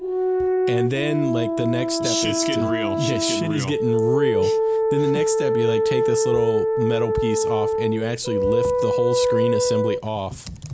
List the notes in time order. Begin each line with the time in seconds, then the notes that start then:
0.00 F#4
0.93 E4
3.67 A4
8.24 B4